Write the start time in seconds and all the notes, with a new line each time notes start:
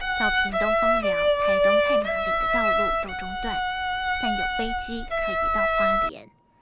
0.00 F#5
0.52 E5
1.02 D5
2.03 E5
3.07 F#5
5.09 E5